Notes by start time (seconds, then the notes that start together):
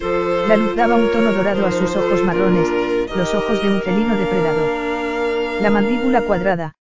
0.00 F3 F4 A4 C5
0.75 A#3 A#4 C#5
1.51 F3 C5
1.58 D#4
1.94 F4 A4
2.29 A#2 D4 F4 A#4
3.07 D#3 G4 A#4 D#5
3.84 A#3 D4 F5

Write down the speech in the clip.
La luz daba un tono dorado a sus ojos marrones, los ojos de un felino depredador. La mandíbula cuadrada,